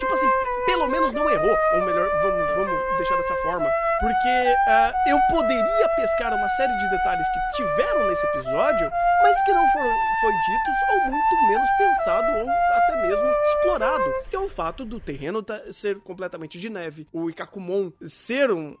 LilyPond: \new Staff \with { instrumentName = "flute" } { \time 4/4 \tempo 4 = 135 c''4 b'4 c''8 d''8 dis''4 | d''2 c''2 | e''4 fis''4 g''4 fis''4 | e''2 fis''2~ |
fis''4 d''2 e''4 | f''4 g''4 a''2 | g''4 a''4 g''4 e''4 | f''4 e''8 d''4. c''4 | }